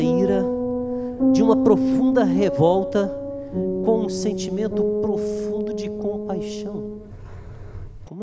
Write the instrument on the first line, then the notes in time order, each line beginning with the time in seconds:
tuba
0.00 B3
1.19 C4
2.35 C#4
3.53 F#3
4.71 G#3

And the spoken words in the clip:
ira, de uma profunda revolta, com um sentimento profundo de compaixão. Como